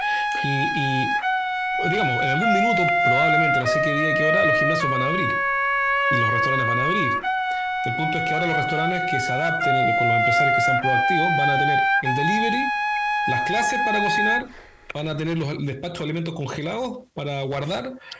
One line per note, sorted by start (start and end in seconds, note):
0.00 1.20 G#5
1.22 2.42 F#5
2.42 3.62 F5
3.64 4.79 D#5
4.79 7.19 C#5
7.23 9.60 F#5
9.60 10.80 F5
10.82 12.02 G5
12.04 14.44 G#5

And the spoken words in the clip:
y digamos, en algún minuto, probablemente, no sé qué día y qué hora, los gimnasios van a abrir y los restaurantes van a abrir. El punto es que ahora los restaurantes que se adapten con los empresarios que sean proactivos van a tener el delivery, las clases para cocinar, van a tener los despachos de alimentos congelados para guardar